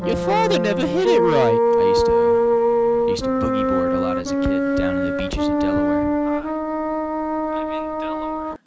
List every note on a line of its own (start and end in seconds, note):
0.00 1.03 F3
1.03 3.17 A#3
3.19 4.24 C4
4.24 5.31 C#4
5.35 6.42 D4
6.42 8.56 D#4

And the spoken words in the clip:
Your father never hit it right. I used to, I used to boogie board a lot as a kid down in the beaches of Delaware. Hi, I'm in Delaware.